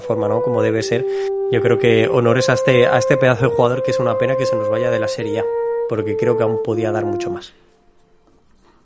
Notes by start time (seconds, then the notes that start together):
0.00 B4
0.75 G4
2.22 C5
3.35 A#4
3.71 C5
5.19 A#4
5.95 A4
6.68 F4